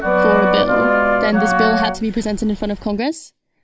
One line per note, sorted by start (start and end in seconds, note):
0.00 0.66 F#3
0.00 0.65 B3
0.00 0.65 F#4
0.00 1.30 D5
0.65 1.31 B2
0.65 1.31 G#3
0.65 1.32 F4
1.30 1.96 F#3
1.30 1.96 A#3
1.30 1.99 F#4
1.30 1.95 C#5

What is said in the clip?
for a bill, then this bill had to be presented in front of Congress.